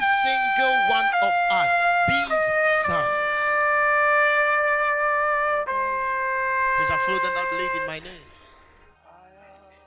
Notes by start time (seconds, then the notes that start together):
0.00 G5
1.12 F5
2.29 D#5
2.83 D5
5.67 C5